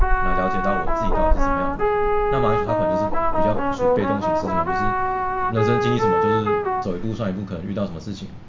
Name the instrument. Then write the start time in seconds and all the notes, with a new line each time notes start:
trombone
0.00 F#4
0.87 E4
1.13 D#4
1.36 C#4
1.78 G#4
2.67 D#4
3.13 E4
3.33 D#4
3.57 C#4
3.77 B3
4.00 C#4
4.21 D#4
4.47 E4
4.66 F#4
5.55 G#4
5.98 A4
6.45 G#4
6.64 F#4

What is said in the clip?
那了解到我自己到底是什么样的人。那马铃薯他可能就是比较属于被动形式，这种就是人生经历什么就是走一步算一步，可能遇到什么事情，